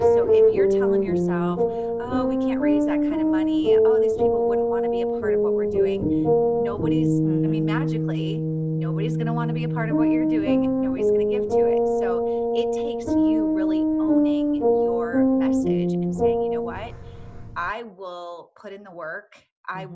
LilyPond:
\new Staff \with { instrumentName = "tuba" } { \time 4/4 \tempo 4 = 115 ais8 a8 g4 f4 ais4 | c'4 d'4 dis'4 a4 | ais2 gis4 g8 dis8 | ais4 dis2.~ |
dis2. dis'4 | c'4 gis4 ais2~ | ais4 dis'2 d'4 | ais4 c'4 f4 ais4 | }